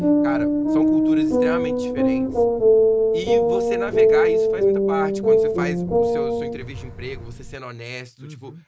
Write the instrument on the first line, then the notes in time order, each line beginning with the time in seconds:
tuba
0.00 D4
0.64 D#4
1.30 B3
1.97 C4
2.34 A#3
2.59 A3
3.26 A#3
3.93 A3
4.58 G3
5.23 A3
5.55 F3
5.90 A#3